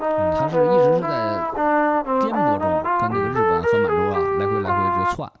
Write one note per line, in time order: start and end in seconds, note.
0.00 0.51 D#4
0.51 1.01 B3
1.01 1.53 E4
1.56 2.05 D4
2.05 2.30 C4
2.34 2.59 D4
2.59 2.84 D#4
2.84 3.10 F4
3.11 3.34 G4
3.34 3.60 A4
3.62 3.88 A#4
3.88 4.13 G#4
4.13 4.65 G4
4.66 5.15 F4